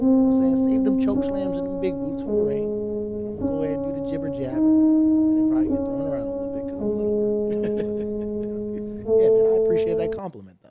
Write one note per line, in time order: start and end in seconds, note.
0.00 1.13 C4
1.14 2.26 C#4
2.26 3.39 G#3
3.40 4.51 C#4
4.51 5.64 D#4
5.69 6.79 C#4
6.79 9.05 G#3
9.05 10.18 A3